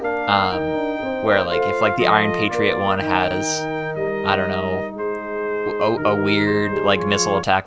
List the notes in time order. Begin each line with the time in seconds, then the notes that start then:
0.00 A#3 D4 A#4 F5
0.50 D#4 G5
0.74 D4
1.00 C4 C5
1.25 A#3
1.48 A3 F4 F5
1.97 F3 A4 D#5
2.46 A#3 A#4 D5
2.96 D#3 D#4 G5
3.95 G3 D#5
4.94 G#3 G#4 C5
5.96 D#3 G4 A#4
6.45 G#3 G#4 C5
6.71 G3
6.94 F3 F4 C#5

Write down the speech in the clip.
Um where like if like the Iron Patriot one has, I don't know, a, a weird like missile attack